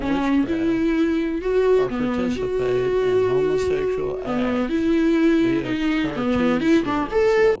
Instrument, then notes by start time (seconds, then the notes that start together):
viola
0.00 C#4
0.47 E4
1.41 F#4
1.89 B3
2.36 F#4
4.24 B3
4.69 E4
5.63 D#4
6.16 B3
6.60 E4
6.84 D4
7.11 A4